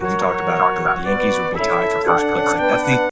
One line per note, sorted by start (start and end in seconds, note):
0.00 1.02 F#3
0.00 1.53 F#4
0.00 1.01 A#4
0.00 1.04 C#5
1.04 1.56 B3
1.04 1.56 B4
1.04 1.55 D5
1.54 2.07 C#4
1.54 2.06 E4
1.54 2.59 A4
1.54 2.06 E5
2.07 2.32 D4
2.07 3.09 D4
2.07 2.58 F#5
2.32 2.58 C#4
2.58 3.09 B3
2.58 3.09 B4
2.58 2.84 G5
2.84 3.09 F#5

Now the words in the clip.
You talked about, the, the Yankees would be tied for first place. Like that's the